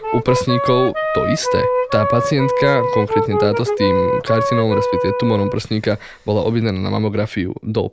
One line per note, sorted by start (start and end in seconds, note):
0.00 0.23 A4
0.24 0.45 B4
0.45 0.92 C#5
0.93 1.40 D#5
1.43 1.87 B4
1.87 2.34 C#5
2.36 3.06 B4
3.06 3.27 A4
3.27 3.50 G#4
3.50 3.62 A#4
3.65 3.76 G#4
3.76 4.23 B4
4.24 4.66 C#5
4.66 5.60 B4